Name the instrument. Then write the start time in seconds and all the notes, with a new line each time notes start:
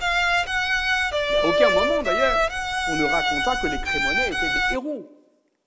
violin
0.00 F5
0.46 F#5
1.11 D5
2.05 E5
2.49 F#5
3.84 G5
4.31 F#5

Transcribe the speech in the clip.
Mais à aucun moment, d'ailleurs, on ne raconta que les Crémonais étaient des héros.